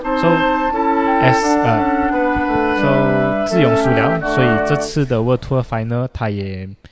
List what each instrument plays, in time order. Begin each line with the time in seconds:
0.00 bassoon C4, clarinet D#4, oboe C5, flute A5
0.70 bassoon C#4, clarinet E4, oboe A4
1.06 flute G5
1.41 bassoon D4, clarinet D4, flute F#5
1.74 bassoon C#4
2.10 bassoon B3, oboe B4
2.47 bassoon A3
2.76 bassoon G3, flute E5
3.49 bassoon A3, clarinet C#4, oboe A4
3.83 oboe G4
4.20 bassoon D3, clarinet A3, oboe F#4, flute D5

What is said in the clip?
So as 呃 So 智勇输了，所以这次的 World Tour Final 他也